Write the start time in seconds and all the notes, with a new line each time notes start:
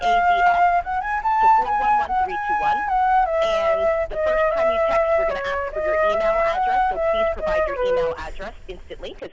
0.00 F5
0.83 F#5
1.00 G#5
1.23 A5
1.64 G#5
2.06 F#5
2.27 G#5
2.88 F#5
3.25 E5
4.12 D#5
4.51 E5
5.30 C#5
5.72 D#5
6.13 E5
6.53 F#5
6.94 E5
7.39 D#5
7.66 C#5
7.75 B4